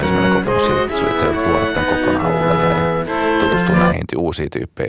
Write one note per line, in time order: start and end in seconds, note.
0.00 0.44 F#3
0.00 0.43 C#4
0.00 0.43 A#4
0.00 0.44 F#5
0.43 0.87 G#3
0.43 0.65 G#4
0.43 0.87 C5
0.43 0.88 D#5
0.68 0.88 F#4
0.87 1.11 C#4
0.87 1.75 E4
0.87 1.31 G#4
0.87 1.31 E5
1.11 1.33 B3
1.33 1.77 A3
1.33 1.73 C#5
1.33 2.18 F#5
1.73 2.21 B3
1.73 2.21 D#4
1.73 1.95 B4
1.97 2.19 F#4
2.18 3.08 E3
2.18 3.06 B3
2.18 3.05 G#4
2.18 3.05 E5
3.05 3.52 A3
3.05 3.49 E4
3.05 3.70 A4
3.05 3.72 C5
3.52 3.92 F3
3.52 3.92 F4
3.72 3.92 B4
3.72 3.92 D5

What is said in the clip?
ensimmäinen kokemus siitä, että sä joudut luoda tämän kokonaan uudelleen ja tutustua näihin uusiin tyyppeihin.